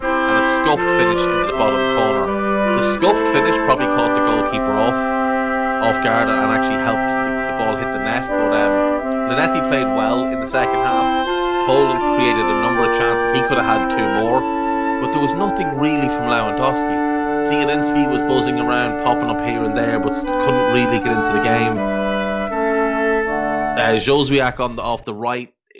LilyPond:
<<
  \new Staff \with { instrumentName = "flute" } { \time 4/4 \tempo 4 = 80 c''4. d''8 e''4 d''4 | c''4 d''4 e''2~ | e''2. d''4 | e''2 g''4 a''4~ |
a''4 g''2 a''4~ | a''8 g''8 fis''2.~ | fis''2. g''4 | fis''4 e''2 fis''4 | }
  \new Staff \with { instrumentName = "oboe" } { \time 4/4 g'4 a'8 b'8 c''4 b'4 | a'4 g'2.~ | g'1~ | g'2 c''2 |
d''2 c''8 ais'8 a'4~ | a'1~ | a'2. b'4 | fis'4 b'4 a'2 | }
  \new Staff \with { instrumentName = "clarinet" } { \time 4/4 e'4 f'4 g'4. f'8 | e'4 d'4 c'2~ | c'2. d'4 | c'2 g'8 e'8 f'4~ |
f'2 e'2~ | e'4 d'2.~ | d'1~ | d'2 cis'4 a4 | }
  \new Staff \with { instrumentName = "bassoon" } { \time 4/4 c'4 f4 c4 g4 | a4 b4 c'2 | c2. b4 | c'2 e'8 c'8 f'8 e'8 |
d'8 c'8 ais4 c'4 cis'4~ | cis'4 d'2 d4~ | d4 d'4 cis'4 b4 | a4 g4 a4 d4 | }
>>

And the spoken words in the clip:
and a scuffed finish into the bottom corner. The scuffed finish probably caught the goalkeeper off off guard and actually helped the, the ball hit the net. But um, Linetty played well in the second half. Poland created a number of chances. He could have had two more, but there was nothing really from Lewandowski. Zielinski was buzzing around, popping up here and there, but couldn't really get into the game. Uh, Jozwiak on the off the right,